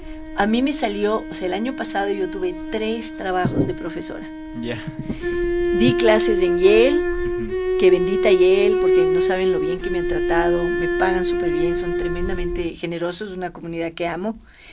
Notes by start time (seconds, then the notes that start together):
0.00 D#4
5.20 F4
7.48 F#4
9.80 F4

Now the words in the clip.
a mí me salió, o sea, el año pasado yo tuve tres trabajos de profesora. Ya. Di clases en Yale, que bendita Yale, porque no saben lo bien que me han tratado, me pagan súper bien, son tremendamente generosos, una comunidad que amo.